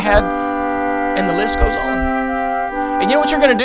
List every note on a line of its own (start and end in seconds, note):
0.00 1.80 B3
0.00 1.79 D4
0.00 3.60 G4
0.00 1.79 F5
1.79 2.69 C4
1.79 2.71 C4
1.79 2.24 E5
2.26 2.71 F5
2.69 3.58 B3
2.69 3.60 D4
2.69 3.60 G5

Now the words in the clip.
had, and the list goes on. And you know what you're going to